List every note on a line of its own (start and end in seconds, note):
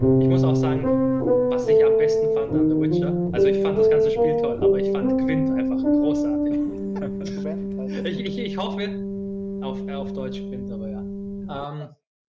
0.00 0.82 C3
0.83 1.24 C4
1.26 1.65 B3
1.65 2.48 A3
2.50 2.89 D#3
2.89 3.31 F3
3.36 3.75 G3
3.75 4.16 A3
4.16 4.58 A#3
4.60 5.02 G3
5.02 5.83 C4
5.83 6.67 D4
6.67 11.64 G3